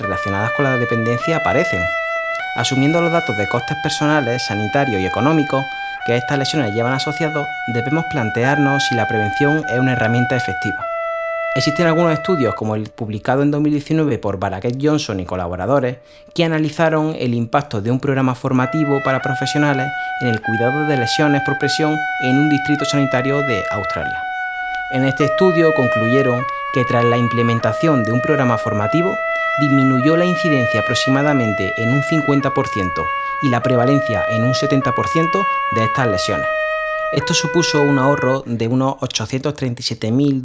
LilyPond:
\new Staff \with { instrumentName = "trumpet" } { \time 4/4 \tempo 4 = 50 d''4 e''4 fis''4 g''4~ | g''4 fis''2 g''4 | fis''4 e''4. d''4.~ | d''2.~ d''8 e''8 |
fis''4 g''4 fis''4 e''4 | fis''4 dis''4 cis''4 dis''4 | e''4 dis''4 e''4 cis''4 | dis''4 cis''4 dis''4 b'4 | }